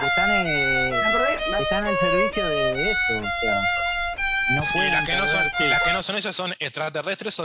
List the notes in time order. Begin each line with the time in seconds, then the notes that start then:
0.00 F5
0.45 F#5
0.90 E5
1.38 D#5
1.85 C#5
2.32 D#5
2.74 F#5
3.23 F5
4.17 G5
4.61 G#5
5.08 G5
5.53 F5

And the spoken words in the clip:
porque están, eh, Me acordé, me- están al servicio de, de eso, o sea, no Y las que no son, y las que no son esas son extraterrestres o